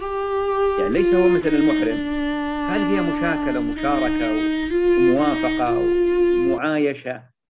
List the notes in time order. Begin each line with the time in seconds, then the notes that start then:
0.00 G4
0.95 F4
1.43 D#4
1.89 D4
3.76 D#4
4.70 F4
5.17 D#4
5.66 F4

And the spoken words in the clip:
يعني ليس هو مثل المحرم. فهذه فيها مشاكلة ومشاركة وموافقة ومعايشة